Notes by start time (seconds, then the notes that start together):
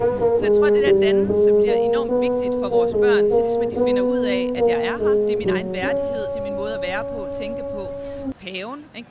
0.00 B3
0.20 A#3
0.41 G#3
0.85 G3
1.28 G#3
1.67 A#3
2.08 B3
2.70 A#3
2.92 G#3
3.30 A#3
3.75 B3
4.57 A#3
4.98 G#3
5.44 F#3
5.82 C#4